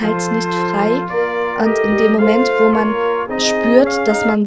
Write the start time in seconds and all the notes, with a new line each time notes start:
0.00 F3 F4 A4 C5
1.08 A#3 A#4 D5
1.60 A3 G4 D#5
1.90 G3
2.17 A3 F4 C5 F5
2.72 A#3 A#4 C#5
3.25 C4 D#4 G#4 D#5
3.78 C#4
3.85 F5
4.09 D#4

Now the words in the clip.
halt nicht frei und in dem Moment, wo man spürt, dass man